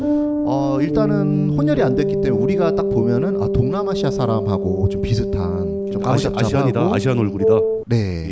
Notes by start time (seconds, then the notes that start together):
0.00 D4
0.86 D3
1.75 G3
7.38 A3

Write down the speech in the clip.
어 일단은 혼혈이 안 됐기 때문에 우리가 딱 보면은 아 동남아시아 사람하고 좀 비슷한 좀 아시, 아시안이다. 아시안 얼굴이다. 네.